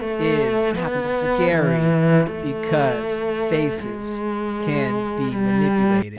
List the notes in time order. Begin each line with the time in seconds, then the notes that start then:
0.00 A3
0.75 B3
1.52 E3
2.26 A3
3.80 G#3
5.31 G3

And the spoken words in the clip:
is It happens often. scary because faces can be manipulated.